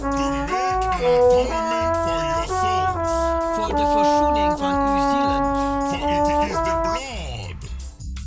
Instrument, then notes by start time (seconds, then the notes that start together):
trombone
0.00 C#4
0.49 F#4
0.98 B3
1.49 E4
2.48 F#4
2.95 E4
3.71 D4
4.57 C#4
6.00 D4
6.52 E4